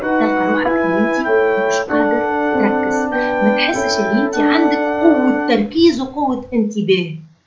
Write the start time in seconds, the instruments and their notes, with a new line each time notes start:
0.00 tuba D#4, trombone F#4, horn B4, trumpet F#5
0.63 trombone E4, tuba E4, trumpet G#5
1.24 tuba A3, horn C#5, trumpet G5
1.87 trombone D4, tuba D4, horn A4, trumpet F#5
2.53 tuba C4
3.10 tuba B3, horn B4, trumpet G5
3.73 tuba C#4, trombone E4, horn A4
4.31 trombone D4, tuba D4, trumpet F#5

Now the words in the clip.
تلقى روحك اللي انت مش قادر تركز. ما تحسش اللي انت عندك قوة تركيز وقوة انتباه.